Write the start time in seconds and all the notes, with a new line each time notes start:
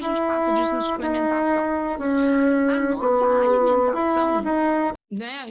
0.00 E4
1.01 D#4
1.98 C#4
3.00 B3
3.93 E4
4.44 D#4